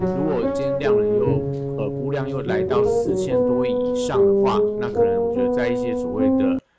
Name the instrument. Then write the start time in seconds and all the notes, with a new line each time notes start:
tuba
0.00 F#3
0.42 C#4
0.82 G#3
1.26 C#3
2.46 F#3
2.69 G#3
2.85 A#3
3.07 F#3
3.30 B3
4.12 G3
4.51 G#3
4.95 A#3
5.34 B3
6.17 C4